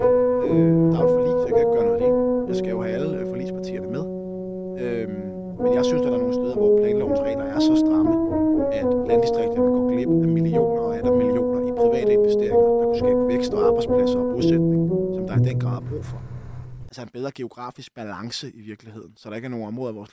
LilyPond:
\new Staff \with { instrumentName = "tuba" } { \time 4/4 \tempo 4 = 121 b4 e4 b4 ais4 | b4 fis2.~ | fis2.~ fis16 b8.~ | b4~ b16 gis4 cis'4 dis'8.~ |
dis'16 e'8 dis'8 cis'8 b8 ais4 b8.~ | b16 e4 ais4 b4. ais16~ | ais16 gis4 ais4 b4 gis16 ais8 | b4 e4 fis4 b,4 | }